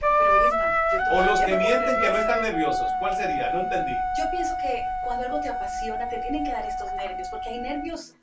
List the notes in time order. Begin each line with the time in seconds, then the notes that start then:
0.01 D5
0.50 E5
0.97 F#5
1.49 E5
2.45 F#5